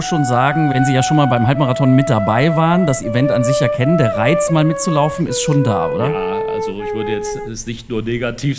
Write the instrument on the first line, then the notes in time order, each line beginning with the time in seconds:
flute
0.00 F#5
1.52 E5
3.02 D5
3.78 E5
4.12 D5
4.47 C#5
5.26 B4
5.98 A4
6.77 G#4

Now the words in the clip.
schon sagen, wenn Sie ja schon mal beim Halbmarathon mit dabei waren, das Event an sich ja kennen, der Reiz mal mitzulaufen ist schon da, oder? Ja, also ich würde jetzt es nicht nur negativ